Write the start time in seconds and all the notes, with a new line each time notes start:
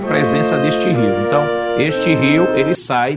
0.00 A3 F4 C5 D#5
0.94 A#3 A#4 D5
1.85 C4 D#4 A4 C5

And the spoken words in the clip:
presença deste rio. Então, este rio ele sai